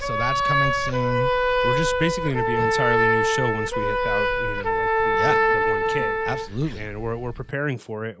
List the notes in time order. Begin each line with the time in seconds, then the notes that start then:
0.00 C#5
0.92 B4
2.33 A4
3.71 B4
4.64 A4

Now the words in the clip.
So that's coming soon. We're just basically going to be an entirely new show once we hit that, you know, like the, Yeah. the, the 1K. Absolutely. And we're, we're preparing for it.